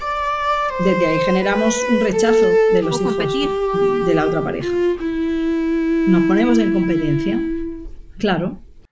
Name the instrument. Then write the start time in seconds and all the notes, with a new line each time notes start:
viola
0.00 D5
0.69 C5
1.39 B4
2.12 A4
2.82 G4
4.62 F4
4.99 E4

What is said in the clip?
Desde ahí generamos un rechazo de los hijos de la otra pareja. Nos ponemos en competencia, claro.